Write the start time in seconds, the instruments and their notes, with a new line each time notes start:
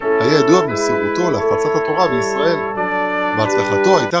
0.00 tuba A3, trombone C#4, horn E4, trumpet A4
0.67 tuba G#3, trombone E4, trumpet B4
1.35 tuba A3, horn A4, trumpet C#5
2.07 tuba G3
2.75 tuba F#3, trombone D4, trumpet D5
3.44 tuba G3, horn G4, trumpet B4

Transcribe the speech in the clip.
היה ידוע במסירותו להפצת התורה בישראל, והצלחתו הייתה